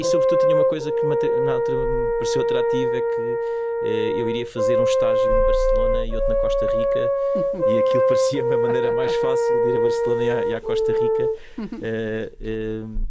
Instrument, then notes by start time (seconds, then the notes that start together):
horn
0.00 C5
0.77 A#4
4.55 C5
6.09 C#5
7.58 C5
8.34 A#4
10.63 A4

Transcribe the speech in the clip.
e sobretudo tinha uma coisa que na altura me pareceu atrativa, é que eh, eu iria fazer um estágio em Barcelona e outro na Costa Rica e aquilo parecia uma maneira mais fácil de ir a Barcelona e à, e à Costa Rica eh, eh,